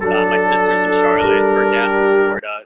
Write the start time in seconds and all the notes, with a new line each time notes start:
0.00 F#3 D4 A4
1.19 G3 A#4
1.78 G4